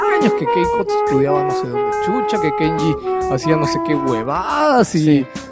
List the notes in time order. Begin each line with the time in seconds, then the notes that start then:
0.00 G#4
0.43 A#4
0.84 G#4
1.23 F#4
1.71 G#4
2.99 F#4
3.39 E4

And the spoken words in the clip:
años que Keiko estudiaba no sé dónde chucha, que Kenji hacía no sé qué huevadas y...